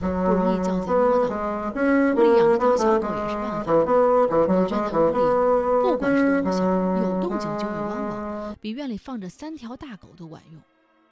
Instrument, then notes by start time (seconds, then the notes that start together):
bassoon
0.01 F#3
0.86 B3
1.28 G#3
1.74 C#4
2.15 A#3
2.58 B3
2.78 A3
3.01 G#3
3.65 E3
3.85 B3
4.29 E3
4.47 F#3
4.69 G#3
4.91 E3
5.12 B3
6.00 C#4
6.44 F#3
7.29 G#3